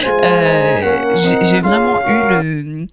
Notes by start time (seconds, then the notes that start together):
0.00 G#3 F4 C5 G#5
0.43 D#4
0.82 A#3 C#4 A#4 F#5
1.23 C4 D#4
1.62 C#4 F4 G#4 F5
2.03 F#4 A#4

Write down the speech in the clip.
Euh, j'ai vraiment eu le,